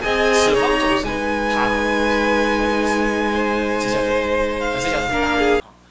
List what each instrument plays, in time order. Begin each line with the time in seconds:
0.00 cello C4, viola G#4, violin D#5 G#5
0.53 cello D#4, violin C#5 A#5
0.78 viola G4
1.03 cello G#3, viola D#4, violin B4 G#5
3.31 violin C5
4.60 violin F5
5.10 cello A#3, viola D4, violin A#4
5.38 violin G#4